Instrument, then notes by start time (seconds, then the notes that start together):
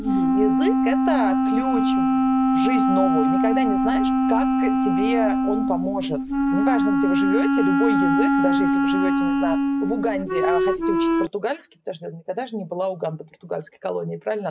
clarinet
0.00 C4
6.27 C#4
10.26 F#4
10.77 E4